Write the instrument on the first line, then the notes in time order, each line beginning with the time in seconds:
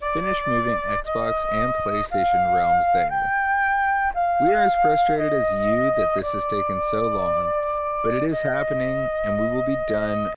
flute
0.00 D5
1.04 D#5
2.10 F5
3.09 G5
4.14 F5
5.17 D#5
6.21 D5
8.29 D#5